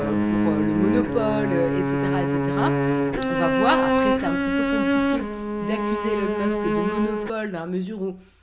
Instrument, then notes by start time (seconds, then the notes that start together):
cello
0.00 G#2
1.06 C#3
3.16 C4
4.20 C#4
5.19 G#3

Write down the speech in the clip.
pour le monopole, etc., etc. On va voir. Après, c'est un petit peu compliqué d'accuser Elon Musk de monopole dans la mesure où